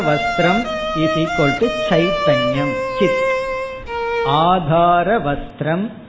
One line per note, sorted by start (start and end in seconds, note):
0.00 0.64 F5
0.64 1.27 D#5
1.27 1.59 F5
1.62 1.90 D#5
1.90 2.54 D5
2.54 3.83 C5
3.86 4.50 A#4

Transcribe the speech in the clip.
வஸ்திரம் இஸ் ஈக்வல் டு சைத்தன்யம் சித். ஆதார வஸ்திரம்